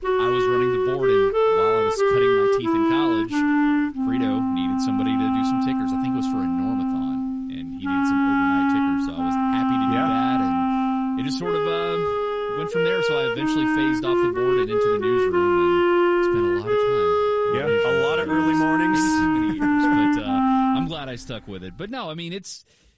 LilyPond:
\new Staff \with { instrumentName = "clarinet" } { \time 4/4 \tempo 4 = 92 fis'4. g'8 a'4 g'4 | e'4 d'4 c'2~ | c'1 | cis'2 c'2~ |
c'4. gis'2 ais'8~ | ais'8 dis'4 f'8 fis'8 gis'8 fis'8 f'8~ | f'4. gis'4. ais'4 | dis'2 d'4 c'4 | }